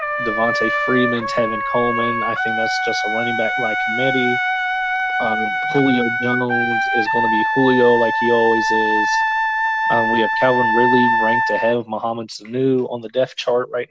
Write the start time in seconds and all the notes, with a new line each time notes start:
0.00 D5
1.20 C#5
2.36 F#5
6.48 G5
7.05 A5